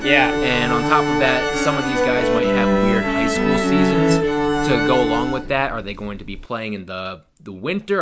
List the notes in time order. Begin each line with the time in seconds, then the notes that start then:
0.00 D4 A4 F#5
0.35 D3
1.25 D4
1.53 C#4
1.82 B3 B4
2.14 A3
2.42 G3 E5
3.01 A3 C#4 A4
3.35 G3 B3
3.61 F#3 C#4
3.93 E3
4.22 D3 D4 F#5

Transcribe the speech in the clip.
Yeah. And on top of that, some of these guys might have weird high school seasons to go along with that. Are they going to be playing in the the winter?